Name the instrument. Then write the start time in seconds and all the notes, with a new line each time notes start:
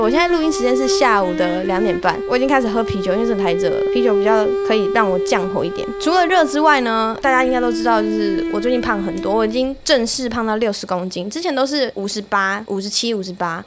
viola
0.00 F4
0.41 G4
1.21 D#4
1.62 F4
2.02 G4
7.24 E4